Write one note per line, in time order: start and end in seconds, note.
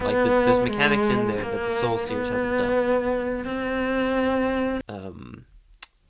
0.00 0.68 B3
0.68 1.37 G#3
1.41 2.08 A#3
2.08 3.45 B3
3.45 4.81 C4